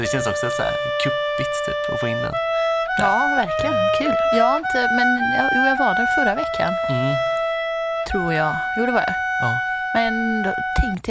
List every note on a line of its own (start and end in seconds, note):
0.03 2.31 D5
2.31 2.87 E5
2.87 3.45 F#5
3.45 4.03 D#5
4.03 4.60 E5
4.62 5.18 F#5
5.18 5.76 G5
5.76 6.34 F#5
6.34 8.07 E5
8.08 10.95 F#5